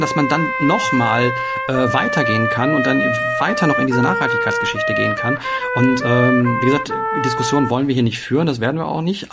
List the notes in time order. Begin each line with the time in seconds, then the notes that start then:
0.00 C5
1.73 D5
2.58 D#5
3.46 D5
3.91 A#4
4.75 D#5
5.16 D5
5.43 C5
5.59 B4
6.00 D5
6.44 C5
6.89 A4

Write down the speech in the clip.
dass man dann noch mal äh, weitergehen kann und dann weiter noch in diese Nachhaltigkeitsgeschichte gehen kann. Und ähm, wie gesagt, Diskussionen wollen wir hier nicht führen, das werden wir auch nicht.